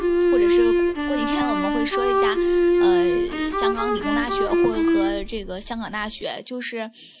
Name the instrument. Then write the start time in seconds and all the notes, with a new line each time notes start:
viola
0.00 F4
0.95 D4
1.91 G4
2.34 F4
3.31 D#4
3.52 G4
3.77 G#4
4.02 D4
4.28 G4
4.49 F4
4.74 E4